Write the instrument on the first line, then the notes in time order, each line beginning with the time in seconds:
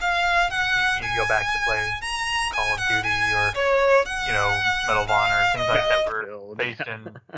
violin
0.00 F5
0.50 F#5
1.02 G#5
2.01 A#5
2.53 G#5
2.78 F#5
3.03 G#5
3.54 C#5
4.05 F#5
5.07 F5
5.56 D#5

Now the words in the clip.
if you you go back, you play Call of Duty or you know Medal of Honor, things like that were based in